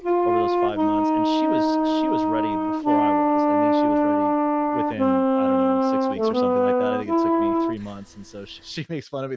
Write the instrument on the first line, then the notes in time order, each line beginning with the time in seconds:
saxophone
0.00 F4
0.72 D#4
2.81 D4
4.94 C4
6.16 A3
6.32 B3
7.04 E4